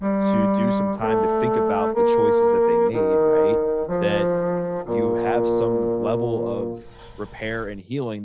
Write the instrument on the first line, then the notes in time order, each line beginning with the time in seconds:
bassoon
0.00 G3
1.01 A3
1.94 A#3
2.93 D#3
3.87 F3
4.85 A#2